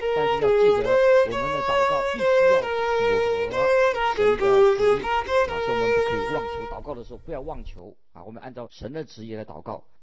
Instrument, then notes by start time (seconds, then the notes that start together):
violin
0.00 A#4
0.42 G#4
0.84 C5
1.31 C#5
2.18 C5
2.62 A#4
3.52 C5
3.93 A#4
4.16 G#4
4.39 G4
4.78 G#4
5.02 A#4
5.27 C5
5.47 A#4